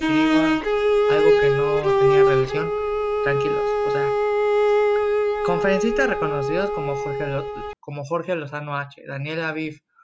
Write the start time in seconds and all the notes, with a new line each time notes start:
0.01 D#4
0.64 G#4
1.83 G4
2.49 G#4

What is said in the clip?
si digo algo que no tenía relación, tranquilos. O sea, conferencistas reconocidos como Jorge, como Jorge Lozano H, Daniel Aviv